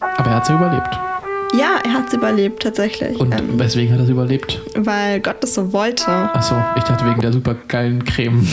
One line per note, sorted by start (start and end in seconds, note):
0.02 1.22 F#4
1.23 2.39 G4
2.39 5.98 A4
5.98 7.18 E4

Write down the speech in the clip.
Aber er hat es ja überlebt. ja, er hat es überlebt tatsächlich. Und ähm, weswegen hat er es überlebt? weil Gott das so wollte. Achso, ich dachte wegen der super geilen Creme.